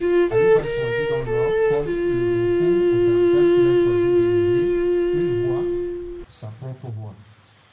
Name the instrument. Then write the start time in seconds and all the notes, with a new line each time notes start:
viola
0.00 F4
0.31 A4
0.63 A#4
1.26 A4
1.86 F4